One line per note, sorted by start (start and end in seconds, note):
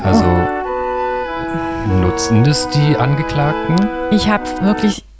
0.00 0.64 D4
0.00 1.23 F#4
0.00 0.63 A4
0.00 0.63 F#5
0.63 1.26 B3
0.63 1.87 B4
0.63 1.24 A5
1.23 2.47 E4
1.23 1.87 E4
1.23 1.85 G#5
1.85 2.49 A#3
1.85 2.47 C#5
1.85 3.09 F#5
2.47 2.78 B3
2.47 3.11 D#4
2.47 4.63 B4
2.78 3.08 A3
3.08 3.39 G#3
3.08 4.35 E4
3.08 3.68 G#5
3.40 3.71 A3
3.68 4.34 B3
3.68 4.92 F#5
4.34 4.94 B2
4.34 4.94 D#4
4.64 4.94 A4